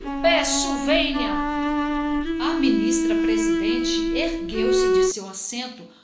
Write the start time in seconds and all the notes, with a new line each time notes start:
0.04 C#4
1.12 D4
2.25 E4
4.54 F#4